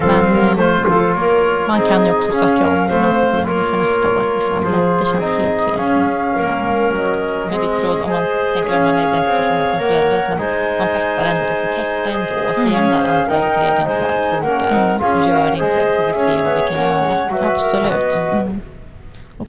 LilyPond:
<<
  \new Staff \with { instrumentName = "flute" } { \time 4/4 \tempo 4 = 104 f''4 c''4 cis''4 dis''4 | f''2 cis''2 | c''4 dis''4 f''2 | dis''2. f''4~ |
f''4 fis''4 gis''2~ | gis''4 dis''4 f''4 g''4 | gis''4 fis''4 f''4 dis''4 | e''4 fis''4 e''4 dis''4 | }
  \new Staff \with { instrumentName = "clarinet" } { \time 4/4 a'8 ais'8 c''8 a'8 ais'4 gis'4~ | gis'8 ais'8 c''4 ais'2 | gis'2. ais'4~ | ais'4 gis'4 c''4 cis''4~ |
cis''2 c''2~ | c''2 cis''8 c''8 ais'4 | c''4 ais'4 gis'8 ais'8 c''4 | cis''2 b'8 ais'8 b'4 | }
  \new Staff \with { instrumentName = "trombone" } { \time 4/4 c'4 f'2 dis'4 | cis'4 c'4 f'2~ | f'4 dis'4 cis'2~ | cis'4 c'4 gis'2~ |
gis'4 ais'4 dis'2~ | dis'4 gis'2 dis'4~ | dis'4 cis'8 dis'8 f'8 fis'8 gis'4~ | gis'4 cis'4 fis'2 | }
  \new Staff \with { instrumentName = "double bass" } { \time 4/4 f8 g8 a8 f8 ais4 c'4 | cis'4 a4 ais2 | f4 c'4 cis'4 ais4 | fis4 gis2 cis'4 |
c'4 ais4 gis2~ | gis2 cis'4 dis'4 | gis4 ais8 c'8 cis'4 gis4 | cis'8 b8 ais8 gis8 fis4 b4 | }
>>